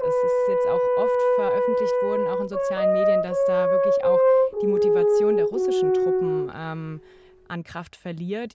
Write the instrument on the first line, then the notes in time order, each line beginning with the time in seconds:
horn
0.00 B4
2.52 C#5
2.76 D#5
3.28 C#5
4.02 C5
4.52 G#4
5.52 F#4